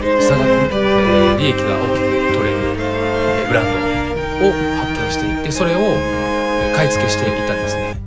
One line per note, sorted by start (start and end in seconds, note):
0.00 0.69 G#3
0.00 0.17 D#4
0.00 0.67 C5
0.00 0.71 C5
0.17 0.33 D4
0.33 0.68 C4
0.67 1.38 G3
0.67 1.05 G4
0.67 1.36 B4
0.67 1.39 D5
1.05 1.39 F4
1.38 2.41 C4
1.38 3.46 D#4
1.38 2.76 G4
1.38 2.77 C5
2.43 2.75 A#3
2.75 3.44 A3
2.75 3.47 C5
2.75 4.15 F5
3.46 4.15 A#3
3.46 4.15 D4
3.46 5.54 A#4
4.15 5.53 D#3
4.15 7.93 D#4
4.15 5.54 G5
5.54 7.93 G#3
5.54 7.93 C5
5.54 7.93 G#5